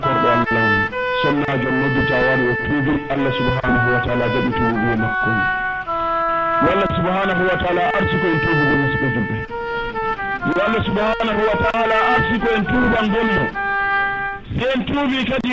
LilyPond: \new Staff \with { instrumentName = "oboe" } { \time 4/4 \tempo 4 = 133 e'4 a'4 b'4 a'4~ | a'2. b'4 | fis'4 b'4 a'8 g'8 fis'4~ | fis'4 e'2. |
fis'4 a'2.~ | a'4 ais'4 a'8 g'8 f'4 | ais'4 a'8 ais'8 a'4. g'8 | fis'4 a'4 g'2 | }